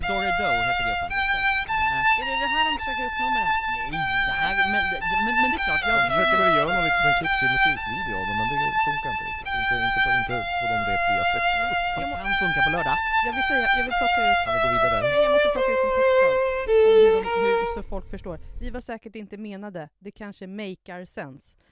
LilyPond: \new Staff \with { instrumentName = "violin" } { \time 4/4 \tempo 4 = 108 f''2 g''4 a''4 | ais''4 a''2 g''4~ | g''4 a''4 g''8 f''8 e''4 | f''4 g''4 a''2~ |
a''4 g''4. f''4.~ | f''2 g''4 a''4 | g''4 f''4 e''4 d''4 | c''2 a'4 ais'4 | }